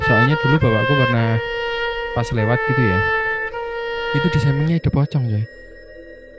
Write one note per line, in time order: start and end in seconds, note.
0.00 0.28 A4
0.28 0.58 A#4
0.60 1.16 C5
1.16 2.33 A#4
2.36 3.51 A4
3.51 4.69 A#4